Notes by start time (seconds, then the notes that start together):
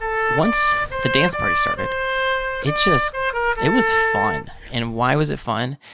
0.00 A4
0.42 D5
0.90 C5
1.32 D5
1.77 C5
2.65 D5
3.13 C5
3.33 A#4
3.56 A4